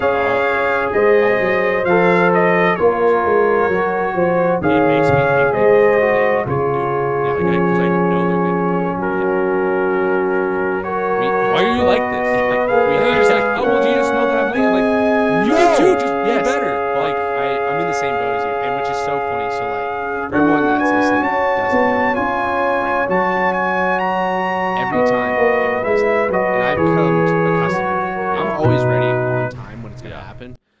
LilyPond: <<
  \new Staff \with { instrumentName = "trumpet" } { \time 4/4 \tempo 4 = 65 f''4 dis''4 f''8 dis''8 cis''4~ | cis''4 f''4 dis''4 cis''4~ | cis''4.~ cis''16 ais'2 cis''16~ | cis''8. dis''4 f''4 fis''4 gis''16~ |
gis''8. f''2.~ f''16~ | f''2 fis''8 gis''8 a''4 | gis''4 a''8 gis''8 ais''4 dis''4 | e''8 dis''8 cis''2 b'4 | }
  \new Staff \with { instrumentName = "horn" } { \time 4/4 cis''4 c''2 ais'4~ | ais'8 c''8 cis''4 c''4 gis'4~ | gis'4.~ gis'16 fis'2 ais'16~ | ais'8. b'2 cis''4 dis''16~ |
dis''8. cis''2.~ cis''16~ | cis''2 a'8 b'8 cis''4~ | cis''2. b'4~ | b'2~ b'8 ais'8 fis'4 | }
  \new Staff \with { instrumentName = "trombone" } { \time 4/4 gis'2 a'4 f'4 | fis'4 gis'4. fis'8 f'4 | cis'2.~ cis'8. fis'16~ | fis'4.~ fis'16 gis'4 cis'4 gis'16~ |
gis'1~ | gis'2 fis'2 | f'4 fis'2. | e'8 fis'8 gis'4 fis'8. e'16 dis'4 | }
  \new Staff \with { instrumentName = "tuba" } { \time 4/4 cis'4 gis8 fis8 f4 ais8 gis8 | fis8 f8 dis8 cis8 gis4 cis4 | f4.~ f16 fis2~ fis16~ | fis8. b4 ais8 gis8 ais4 c'16~ |
c'8. cis'2.~ cis'16~ | cis'2 d'4 cis'8 b8 | cis'4 fis2 b8 ais8 | gis8 fis8 e4 fis4 b,4 | }
>>